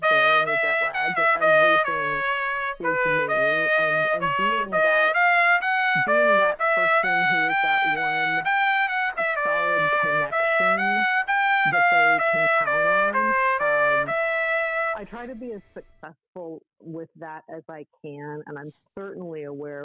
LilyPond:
\new Staff \with { instrumentName = "trumpet" } { \time 4/4 \tempo 4 = 128 dis''4 e''4 fis''8 e''8 dis''4 | cis''2 b'4 dis''4~ | dis''4 cis''4 dis''4 f''4 | fis''4 d''4 e''4 fis''4 |
g''4 fis''4 g''4 fis''8 e''8 | d''2 e''4 fis''4 | g''4 f''4 e''4 d''4 | c''4 d''4 e''2 | }